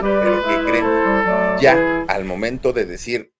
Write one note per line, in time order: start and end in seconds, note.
0.00 0.40 G3
0.00 0.21 G4
0.00 0.80 B4
0.00 0.42 D5
0.21 0.41 F4
0.40 0.80 G#3
0.40 1.25 E4
0.40 0.63 E5
0.64 0.83 D5
0.80 1.02 A3
0.80 1.61 A4
0.80 1.24 C5
1.04 1.24 G3
1.24 1.64 F#3
1.24 1.66 A3
1.24 1.62 D5
1.62 2.04 E3
1.62 2.06 E4
1.62 2.06 G#4
1.62 2.03 B4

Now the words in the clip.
pero ¿qué creen? Ya al momento de decir,